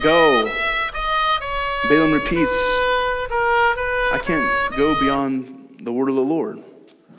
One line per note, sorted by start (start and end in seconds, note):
0.00 0.45 D#5
0.45 0.91 E5
0.93 1.40 D#5
1.40 2.34 C#5
2.35 3.28 B4
3.30 3.75 A#4
3.75 4.22 B4
4.25 4.70 C#5
4.70 5.17 D#5